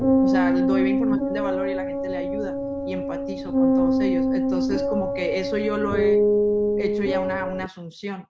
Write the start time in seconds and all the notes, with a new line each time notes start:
0.00 C4
1.17 C#4
3.52 C4
4.72 C#4
5.91 G#3
7.05 C#4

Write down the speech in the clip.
O sea, doy información de valor y la gente le ayuda y empatizo con todos ellos. Entonces, como que eso yo lo he hecho ya una, una asunción.